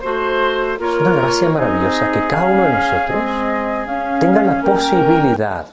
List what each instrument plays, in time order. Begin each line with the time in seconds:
0.00 bassoon A3, clarinet F#4, flute C5, oboe C5
0.77 bassoon A#3, clarinet F4, oboe A#4, flute C#5
1.54 bassoon C4, clarinet D#4, oboe G#4, flute D#5
2.31 clarinet C#4, bassoon C#4, flute F5
3.08 clarinet G#3, bassoon C4, flute D#5
3.86 bassoon C#4, clarinet C#4, flute F5
4.61 bassoon A#3, oboe A#4, flute G5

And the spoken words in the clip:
Es una gracia maravillosa que cada uno de nosotros tenga la posibilidad,